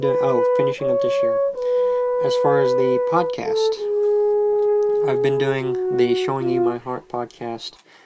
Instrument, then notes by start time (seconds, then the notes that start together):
horn
0.00 B4
0.78 C#5
1.53 B4
3.43 A4
3.76 G#4
5.59 F#4
6.40 F4